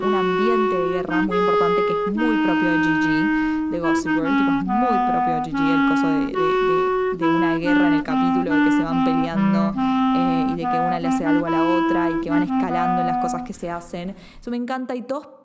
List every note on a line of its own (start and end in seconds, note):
0.00 1.06 F#4
1.06 1.27 D#4
1.28 2.12 G#4
2.14 3.80 D#4
3.80 4.01 E4
4.03 4.20 D#4
4.20 4.63 C#4
4.65 5.49 B3
5.50 6.31 C#4
6.31 7.15 F#4
7.18 7.60 E4
7.61 8.04 D4
8.05 8.46 C4
8.46 8.86 D4
8.86 9.28 C4
9.31 9.73 G3
9.74 10.58 C4
10.59 11.00 B3
11.00 11.21 C4
11.21 11.42 D4
11.43 12.25 E4
12.25 12.45 D4
12.45 12.65 C4
12.65 13.50 B3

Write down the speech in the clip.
un ambiente de guerra muy importante que es muy propio de Gigi, de Gossip Girl, tipo es muy propio de Gigi el coso de, de- de- una guerra en el capítulo, de que se van peleando eh, y de que una le hace algo a la otra y que van escalando en las cosas que se hacen. Eso me encanta y todos